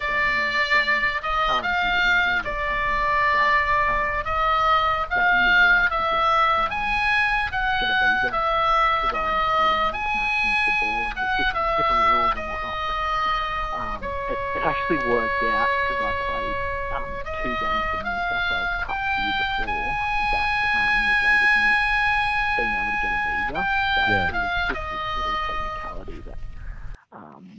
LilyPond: \new Staff \with { instrumentName = "oboe" } { \time 4/4 \tempo 4 = 74 d''4. dis''8 f''4 d''4~ | d''4~ d''16 dis''4 f''4 e''8.~ | e''16 gis''4 fis''4 e''4 dis''8.~ | dis''16 gis''4. fis''8 e''4 dis''8.~ |
dis''4~ dis''16 cis''2~ cis''8.~ | cis''4~ cis''16 dis''4 f''4 g''8.~ | g''16 gis''2.~ gis''8.~ | gis''4 g''4 f''8 dis''4. | }